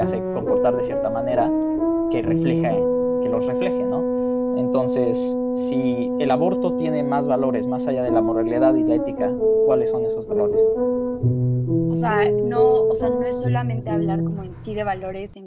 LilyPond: \new Staff \with { instrumentName = "tuba" } { \time 4/4 \tempo 4 = 134 fis4 b4 cis'4 dis'4 | e'4 e4 b2~ | b1~ | b1~ |
b2 e'4 dis'4 | cis'8 b8 a2 gis8 a8 | b4 b,4 e4 gis4 | a4 b4 b,4 e4 | }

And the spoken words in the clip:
hace comportar de cierta manera que refleje, que los refleje, ¿no? Entonces, si el aborto tiene más valores más allá de la moralidad y la ética, ¿cuáles son esos valores? O sea, no, o sea, no es solamente hablar como en sí de valores en